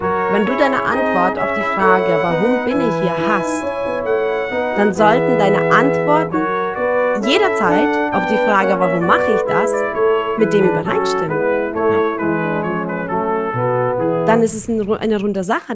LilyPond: <<
  \new Staff \with { instrumentName = "trumpet" } { \time 4/4 \tempo 4 = 133 cis''2 dis''4 e''4 | fis''2 gis''2~ | gis''4 fis''2 e''4~ | e''2 cis''4 d''4 |
e''4 fis''4 g''4 fis''8 e''8 | d''4 e''8 d''8 cis''4 b'4 | a'4 b'4 cis''4 b'4 | cis''8 b'8 a'2 gis'4 | }
  \new Staff \with { instrumentName = "horn" } { \time 4/4 ais'4 gis'2. | cis''4 b'2. | cis''2 b'8 fis'8 gis'4~ | gis'2 ais'4 b'4 |
a'2 b'4 cis''4 | b'2 a'4 gis'4 | fis'4 e'2~ e'8 d'8 | cis'2 fis'4 e'4 | }
  \new Staff \with { instrumentName = "trombone" } { \time 4/4 fis'4 e'4 dis'4 cis'8 e'8~ | e'4 dis'4 e'2~ | e'2 dis'4 b4~ | b2 fis'2 |
e'4 d'2 cis'4 | fis'4 e'2~ e'8 d'8 | cis'4 b4 a4 gis4~ | gis4 a4 b2 | }
  \new Staff \with { instrumentName = "tuba" } { \time 4/4 fis4 cis'4 c'4 cis'4 | a4 b4 e4 e'8 dis'8 | cis'8 b8 a4 b4 e4~ | e2 fis4 b4 |
cis'4 d'4 b4 ais4 | b8 a8 gis4 a4 e4 | fis4 gis4 a4 e4 | f4 fis4 b,4 e4 | }
>>